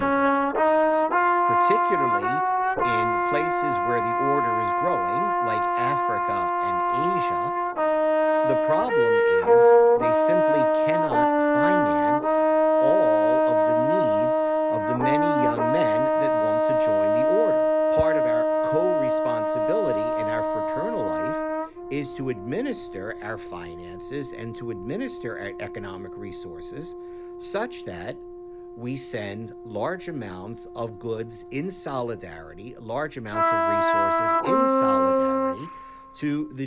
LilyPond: \new Staff \with { instrumentName = "trombone" } { \time 4/4 \tempo 4 = 54 cis'8 dis'8 f'4 fis'8 f'4.~ | f'2. dis'4 | ais'8 ais8 dis'4 d'4 dis'4~ | dis'4. d'8 dis'2~ |
dis'2.~ dis'8 f'8~ | f'1~ | f'1~ | f'2 e'4 c'4 | }